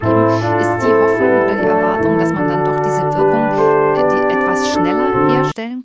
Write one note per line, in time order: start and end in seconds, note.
0.00 0.79 A2
0.00 0.40 C4
0.00 0.41 E4
0.00 3.13 A4
0.40 0.78 D4
0.40 0.79 F4
0.78 1.18 A3
0.78 1.17 C4
0.78 1.57 E4
1.18 1.57 G3
1.18 1.57 B3
1.57 1.98 F#3
1.57 2.35 A3
1.57 1.95 D4
1.95 2.35 E3
1.95 2.35 E4
2.35 3.14 D3
2.35 5.11 D4
2.35 3.14 F#4
3.14 3.56 G3
3.14 4.72 G4
3.14 3.57 B4
3.56 3.96 A3
3.56 3.96 C5
3.96 4.32 B3
3.96 4.74 D5
4.32 4.72 C4
4.73 5.12 D4
4.73 5.52 F#4
4.73 5.52 A4
5.11 5.52 D3
5.11 5.50 C4